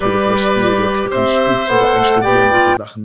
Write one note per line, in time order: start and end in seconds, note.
0.00 1.08 G3
0.00 1.67 G4
0.00 1.10 B4
0.00 1.09 D5
1.10 1.67 C4
1.10 2.21 C5
1.10 1.68 E5
1.67 1.95 B3
1.67 2.23 A4
1.67 2.23 F#5
1.95 2.23 A3
2.21 2.77 B3
2.21 2.50 G4
2.21 2.77 D5
2.21 2.77 G5
2.50 2.77 F4